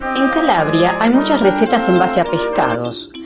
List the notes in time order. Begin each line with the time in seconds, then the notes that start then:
0.00 C4 G4 D#5
0.28 A#3
0.53 F3 G#3 G#4 D5
1.10 G3 D#4 A#4 D#5
1.39 D4 G5
1.64 A3 C4 C5 F5
2.21 A#3 F4 A#4 D5
2.49 D#4 C5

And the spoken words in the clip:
En Calabria hay muchas recetas en base a pescados.